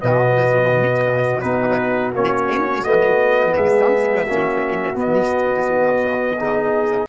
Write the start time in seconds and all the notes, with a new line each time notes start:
0.00 B2 B3 F#4 D#5
1.40 B3 D#4 B4
2.13 A#3 C#4 C#5
2.83 A3 B3 D#5
3.55 G#3 G#4 E5
4.23 A#3 C#4 F#4
4.94 B3 D#5
6.38 D#4 G#4